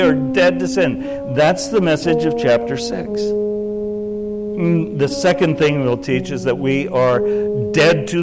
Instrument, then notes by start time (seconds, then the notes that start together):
tuba
0.00 C4
1.01 C#4
2.04 A#3
3.05 G#3
5.07 C#4
6.10 F#3
7.10 G#3